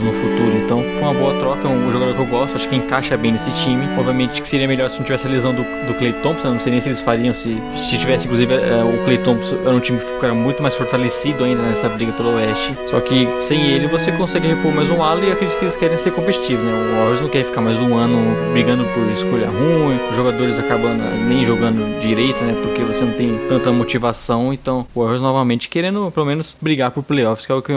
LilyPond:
<<
  \new Staff \with { instrumentName = "violin" } { \time 4/4 \tempo 4 = 80 a'4 d''4 e''2 | fis''2 e''2~ | e''2 fis''4 cis''4~ | cis''4 dis''2 e''4 |
fis''4 dis''4 gis''4 fis''4 | e''4 dis''4 e''4 dis''4 | cis''2 dis''4 f''4 | fis''4 dis''8 cis''8 dis''4 cis''4 | }
  \new Staff \with { instrumentName = "violin" } { \time 4/4 e'4 a'4 b'4 a'4~ | a'1~ | a'2~ a'8 gis'8 ais'4~ | ais'4 b'2. |
cis''4 b'2 ais'4 | b'2 cis''4 b'4~ | b'4 ais'4 b'8 ais'8 gis'4 | ais'4 gis'2. | }
  \new Staff \with { instrumentName = "viola" } { \time 4/4 cis'4 d'2 cis'4 | d'2 cis'2~ | cis'2 b4 fis'4~ | fis'2. gis'4 |
cis'4 fis'4 e'8 dis'8 cis'4 | gis'4 fis'2. | gis'4 fis'2 cis'4~ | cis'4. c'16 ais16 c'4 f'4 | }
  \new Staff \with { instrumentName = "cello" } { \time 4/4 g4 fis4 g4 a4 | d8 e8 fis8 d8 a2~ | a2 d8 e8 fis4~ | fis4 b4 ais4 gis4 |
ais4 b4 e4 fis4 | gis8 ais8 b4 ais4 b4 | e4 fis4 b4 cis'4 | fis4 gis2 cis4 | }
>>